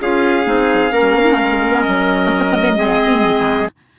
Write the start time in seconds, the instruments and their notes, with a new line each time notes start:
0.00 bassoon C#4, clarinet F4, trumpet G#4, violin F5
0.43 bassoon C4, clarinet D#4
0.91 bassoon A#3, clarinet C#4, trumpet A#4
1.41 bassoon G#3
1.82 bassoon F#3, violin D#5
2.75 bassoon G#3, clarinet C4, trumpet G#4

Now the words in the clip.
vi jo havde stående og så videre. Og så forventer jeg egentlig bare,